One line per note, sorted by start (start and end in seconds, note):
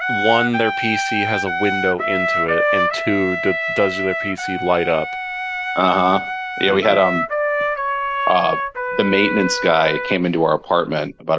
0.00 0.48 F#5
0.52 1.46 G5
1.46 1.94 F#5
1.98 2.47 E5
2.47 2.90 D5
2.90 4.35 E5
4.37 6.79 F#5
6.80 7.29 E5
7.29 7.76 D5
7.76 8.73 C#5
8.75 10.20 B4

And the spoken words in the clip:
one their PC has a window into it and two do, does their PC light up. Uh-huh. Yeah, we had um uh the maintenance guy came into our apartment about